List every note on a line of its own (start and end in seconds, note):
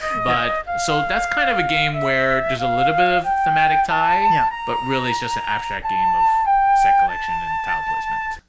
0.00 0.64 D#5
0.66 1.93 F5
1.93 2.57 E5
2.58 3.22 F5
3.23 3.87 G5
3.88 4.50 A5
4.50 5.79 A#5
5.82 6.45 A5
6.45 7.07 G5
7.07 8.36 A5